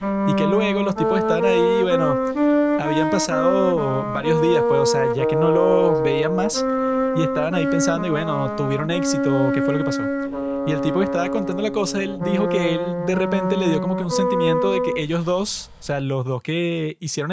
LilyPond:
\new Staff \with { instrumentName = "bassoon" } { \time 4/4 \tempo 4 = 128 g2 a4 ais4 | c'4 d'4 dis'4 c'4 | gis4 ais2 dis4~ | dis2 c'2 |
cis'4 gis2 cis'4~ | cis'2 cis2~ | cis2 f2 | fis2 b2 | }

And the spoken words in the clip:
Y que luego los tipos estaban ahí, bueno, habían pasado varios días, pues, o sea, ya que no los veían más y estaban ahí pensando y bueno, tuvieron éxito, ¿qué fue lo que pasó? Y el tipo que estaba contando la cosa, él dijo que él de repente le dio como que un sentimiento de que ellos dos, o sea, los dos que hicieron